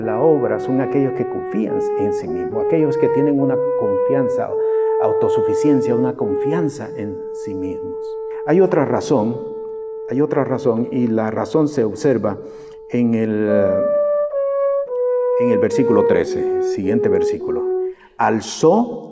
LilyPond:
\new Staff \with { instrumentName = "horn" } { \time 4/4 \tempo 4 = 107 fis'2. gis'4 | fis'8 gis'8 ais'4 b'2 | a'2. gis'4 | a'1~ |
a'1~ | a'1 | d''4. cis''4 b'4. | ais'4 fis'4 gis'4 fis'4 | }